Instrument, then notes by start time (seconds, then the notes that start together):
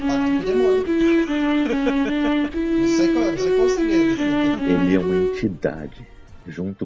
viola
0.00 C#4
0.42 F#4
0.86 E4
1.27 D4
1.69 C#4
2.08 D4
2.54 E4
3.36 F#4
3.77 E4
4.17 D4
4.57 C#4
4.99 F#4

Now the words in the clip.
pacto com o demônio. Não sei qual, não sei qual é o segredo. ele é uma entidade junto